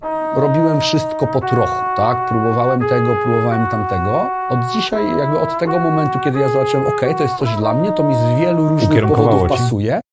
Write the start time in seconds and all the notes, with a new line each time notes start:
0.02 D#4
1.41 F#4
2.80 G#4
3.51 F#4
4.94 E4
5.66 F#4
6.34 G#4
7.04 F#4
7.43 E4
7.60 D#4
9.02 F#4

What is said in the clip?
robiłem wszystko po trochu, tak? Próbowałem tego, próbowałem tamtego. Od dzisiaj, jakby od tego momentu, kiedy ja zobaczyłem, ok, to jest coś dla mnie, to mi z wielu różnych powodów ci? pasuje.